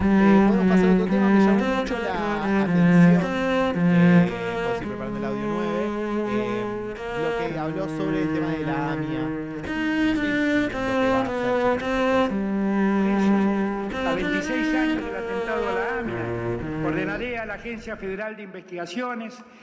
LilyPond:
\new Staff \with { instrumentName = "cello" } { \time 4/4 \tempo 4 = 112 g4 fis4 g4 c'8 ais8 | gis8 g8 f4 c'4 f4 | ais4 gis2.~ | gis4 ais4 dis2~ |
dis2 dis'4 d'4 | c'4 b4 c'4 g4~ | g2 c'8 d'8 dis'4 | ais2 ais,4 dis4 | }